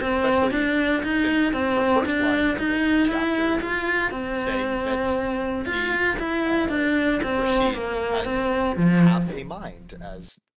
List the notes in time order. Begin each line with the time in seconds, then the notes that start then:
0.00 C4
0.51 D4
1.03 D#4
1.52 C4
2.05 D4
2.58 D#4
3.08 E4
3.61 F4
4.11 C4
5.65 F4
6.19 E4
6.69 D4
7.23 C4
7.73 A#3
8.24 C4
8.76 F3